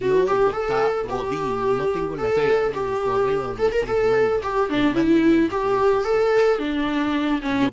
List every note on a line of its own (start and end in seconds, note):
0.01 0.27 F#4
0.27 0.52 G4
0.52 1.07 A4
1.09 2.17 G4
2.17 2.72 A4
2.74 3.56 G4
3.58 3.72 A4
3.72 3.86 A#4
3.86 4.41 A4
4.42 4.69 G4
4.69 4.94 D4
4.94 5.49 E4
5.50 6.04 G4
6.04 6.58 A4
6.58 7.41 D4
7.42 7.69 C#4